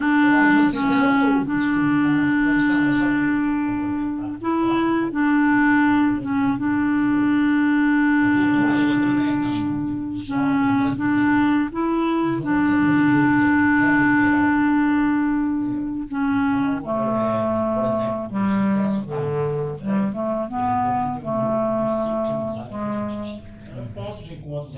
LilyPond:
\new Staff \with { instrumentName = "clarinet" } { \time 4/4 \tempo 4 = 82 d'4 cis'4 d'2~ | d'2 e'4 d'4~ | d'8 cis'8 d'2.~ | d'2 cis'4 d'4 |
e'4 d'2.~ | d'2 cis'4 a4~ | a4 g4 d4 g8 a8 | b4 a2 gis4 | }